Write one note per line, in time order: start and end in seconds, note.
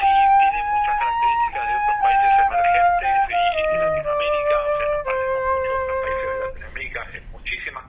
0.00 0.50 G5
0.50 0.99 G#5
0.99 1.49 A#5
1.52 2.00 G#5
2.00 2.50 G5
2.51 3.01 F5
3.02 3.27 G5
3.31 3.52 F5
3.52 4.03 D#5
4.03 5.04 D5
5.04 6.55 C5